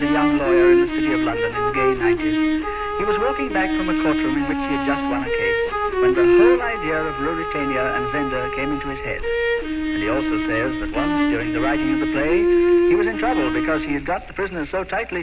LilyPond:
\new Staff \with { instrumentName = "viola" } { \time 4/4 \tempo 4 = 137 d'4 f'4 dis'4 ais'8 gis'8 | g'8 f'8 dis'4 gis'2 | dis'2 cis'2 | ais'4 gis'8 fis'8 f'4 gis'4~ |
gis'1~ | gis'4 ais'4 dis'2~ | dis'4 d'4 dis'2 | f'2 dis'2 | }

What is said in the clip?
a young lawyer in the city of London in the gay 90s, he was walking back from a courtroom in which he had just won a case when the whole idea of Ruritania and Zenda came into his head. And he also says that once, during the writing of the play, he was in trouble because he had got the prisoner so tightly